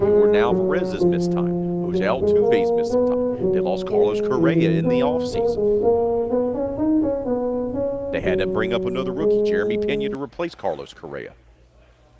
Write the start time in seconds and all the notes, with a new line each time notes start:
0.00 G#3
0.49 F#3
0.99 F3
1.92 F#3
2.20 G#3
2.41 A#3
2.89 B3
3.41 F#3
3.90 G#3
4.36 E3
4.84 B3
5.33 A#3
5.56 G#3
5.82 A#3
6.30 B3
6.54 C#4
6.77 D#4
7.02 C#4
7.25 B3
7.73 C#4
8.24 F#3
9.18 G#3